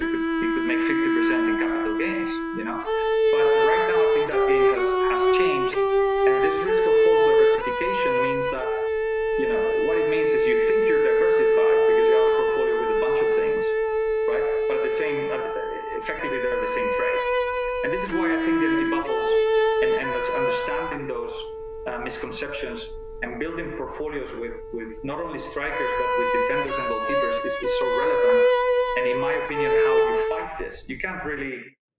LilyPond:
\new Staff \with { instrumentName = "violin" } { \time 4/4 \tempo 4 = 63 e'2. a'4~ | a'8 g'8 fis'4 g'4 a'4 | b'4 a'2.~ | a'1~ |
a'4 b'2 e'4 | a'4 b'4 a'2~ | a'2. b'4 | cis''4 b'2 a'4 | }